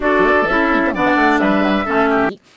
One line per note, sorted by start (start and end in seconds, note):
0.00 0.45 D4
0.00 0.44 F#4
0.00 0.94 A4
0.00 0.47 D5
0.47 0.95 C#4
0.47 0.93 E4
0.47 0.93 E5
0.93 1.16 B3
0.93 1.85 D4
0.93 1.40 D5
0.93 1.38 F#5
1.16 1.38 A3
1.38 1.85 G3
1.38 1.85 B4
1.38 2.29 E5
1.85 2.29 A3
1.85 2.29 C#4
1.85 2.08 A4
2.09 2.29 G4